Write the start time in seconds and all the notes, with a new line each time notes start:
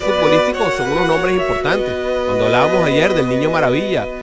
0.00 B3 F#4 B4 D5
0.53 A#3 C#5 F#5
0.84 B4
1.11 C#5
1.38 E5
1.63 B3 B4 D#5